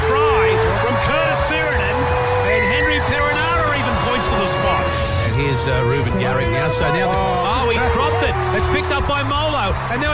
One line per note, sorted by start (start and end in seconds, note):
0.00 0.74 A4
0.74 1.50 C#5
1.50 3.78 B4
3.78 5.30 C#5
5.30 6.06 A#4
6.08 7.59 B4
7.59 8.33 A#4
8.33 9.09 F#4